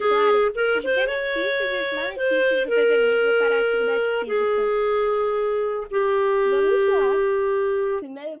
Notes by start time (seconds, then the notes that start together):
0.00 G#4
0.54 A#4
0.83 C5
1.07 C#5
2.16 C5
2.68 A#4
4.26 G#4
5.91 G4